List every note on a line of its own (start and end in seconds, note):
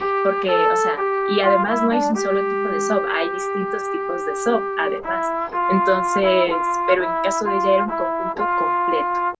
0.00 0.47 G4
0.47 0.95 A4
0.97 1.43 G4
1.43 1.67 F4
1.67 1.91 E4
1.91 2.14 D4
2.14 5.02 G4
5.04 5.52 E4
5.52 6.23 F4
6.23 6.47 E4
6.50 6.98 F4
6.98 7.44 E4
7.44 7.88 F4
7.88 8.36 E4
8.38 9.34 F4